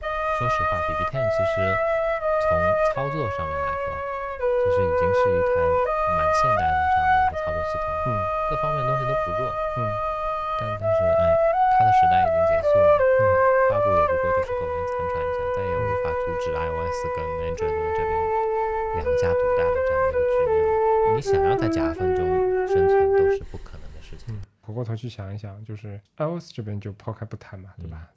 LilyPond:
\new Staff \with { instrumentName = "flute" } { \time 4/4 \tempo 4 = 82 dis''4. e''4. dis''4 | cis''2 b'2 | dis''4 fis''4 dis''2~ | dis''2~ dis''8. e''4 fis''16~ |
fis''8. e''8 d''8 c''4 d''8 c''8 b'16~ | b'1 | a'2 b'4 c''8 b'8 | a'4 g'8 e'8 fis'4 g'4 | }